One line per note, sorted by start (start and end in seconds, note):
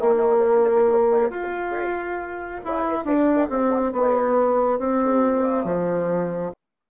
0.00 1.30 A#3
1.30 2.60 F4
2.64 3.04 E4
3.04 3.48 D4
3.49 3.92 C4
3.92 4.78 B3
4.78 5.64 C4
5.64 6.51 F3